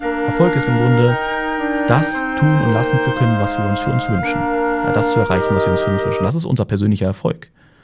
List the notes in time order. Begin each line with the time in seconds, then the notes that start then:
0.00 A#3 D4 A#4 F5
1.06 D#4 G5
1.58 D4
2.12 C4 C5
2.63 A#3
3.15 G#3 F5
4.20 A#3 D4 A#4
5.27 D#3 G4 D#5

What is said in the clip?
Erfolg ist im Grunde das tun und lassen zu können, was wir uns für uns wünschen. Ja, das zu erreichen, was wir uns für uns wünschen. Das ist unser persönlicher Erfolg.